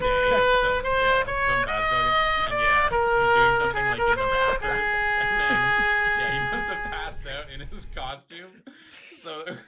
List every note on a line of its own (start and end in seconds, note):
0.00 0.83 B4
0.83 1.25 C5
1.26 1.66 C#5
1.66 2.50 D#5
2.50 2.91 D5
2.91 3.73 A#4
3.73 3.94 G#4
3.98 4.16 A#4
4.16 4.58 C5
4.61 7.11 G#4